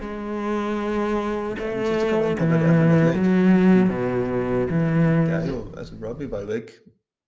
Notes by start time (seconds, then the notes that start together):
0.00 G#3
1.59 A3
2.38 E3
3.13 F#3
3.89 B2
4.69 E3